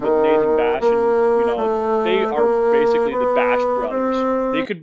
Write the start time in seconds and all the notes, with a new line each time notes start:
0.00 D#3
0.80 A#3
1.56 A3
2.34 A#3
3.10 B3
3.89 C4